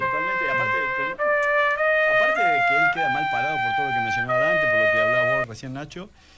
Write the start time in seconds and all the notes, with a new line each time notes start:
0.00 C5
1.18 D5
1.76 D#5
2.35 F5
2.96 G5
4.28 D#5